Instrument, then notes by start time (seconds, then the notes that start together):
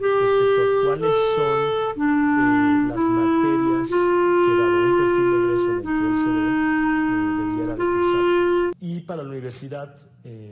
clarinet
0.00 G4
0.99 A4
1.95 D4
2.92 E4
3.88 F4
5.82 D#4
7.76 F4